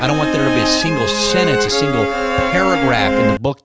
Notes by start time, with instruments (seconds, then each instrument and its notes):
0.00 cello C4, viola D#4, violin D#5 G#5
0.81 cello G#3, viola G#4, violin C5
1.29 violin F#5
1.70 cello C#4, violin C#5 F5
2.11 cello C4
2.52 cello A#3, viola C#4
2.95 cello G#3, viola C4, violin C5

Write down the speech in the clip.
I don't want there to be a single sentence, a single paragraph in the book